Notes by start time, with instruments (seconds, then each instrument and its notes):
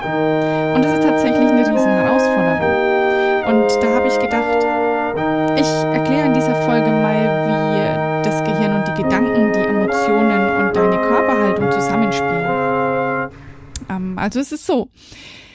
0.00 tuba D#3, trombone D#4, horn A#4, trumpet G5
0.89 tuba D#4
1.32 tuba D4
1.71 tuba C4, horn C5, trumpet G#5
2.58 tuba A#3, horn G4, trumpet G5
3.42 tuba G#3, horn C5, trumpet F5
4.29 tuba A#3, trombone D4, horn A#4
5.13 tuba D#3, trombone D#4, trumpet G5
9.02 tuba C4, horn G#4, trumpet D#5
9.85 tuba C#4, trombone C#4, trumpet F5
10.72 tuba G#3, trombone C4, trumpet D#5
11.58 tuba C#3, trombone C#4, trumpet F5
12.45 trombone C4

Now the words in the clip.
Und es ist tatsächlich eine Riesenherausforderung. Und da habe ich gedacht, ich erkläre in dieser Folge mal, wie das Gehirn und die Gedanken, die Emotionen und deine Körperhaltung zusammenspielen. Ähm, also es ist so.